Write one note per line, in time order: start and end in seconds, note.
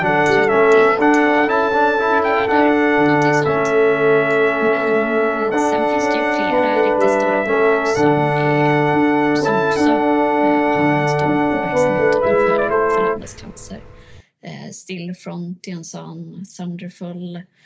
0.00 0.25 F#3
0.00 0.48 D4
0.00 6.50 A4
0.00 0.48 F#5
0.28 0.52 G3
0.48 0.98 A3
0.48 0.96 C#4
0.48 0.97 E5
0.98 1.46 D4
0.98 1.47 D4
0.98 1.49 F#5
1.47 2.44 C#4
1.47 1.71 E4
1.47 2.22 A5
1.73 1.98 D4
1.98 2.47 E4
2.23 2.48 G5
2.47 3.45 D4
2.47 2.97 D4
2.47 3.44 F#5
2.97 3.46 D3
3.44 5.51 A3
3.44 5.52 C#4
3.44 5.51 E5
5.51 6.00 D4
5.51 7.46 D4
5.51 6.97 F#5
6.00 6.48 C#4
6.49 6.72 B3
6.49 7.47 B4
6.72 6.97 A3
6.97 7.46 G3
6.97 7.95 E5
7.46 7.94 A3
7.46 7.95 C#4
7.46 11.72 A4
7.95 8.93 D3
7.95 9.42 D4
7.95 9.41 F#5
8.93 9.39 D4
9.39 9.76 C#4
9.39 9.79 E4
9.39 9.76 A5
9.76 10.74 D4
9.76 12.23 D4
9.76 12.20 F#5
10.74 11.23 D3
11.25 11.49 D4
11.50 11.72 C#4
11.72 11.96 B3
11.72 12.69 B4
11.97 12.22 A3
12.21 12.69 G#3
12.21 13.21 E4
12.21 12.57 E5
12.57 12.69 D5
12.69 13.18 A3
12.69 13.19 A4
12.69 13.19 C5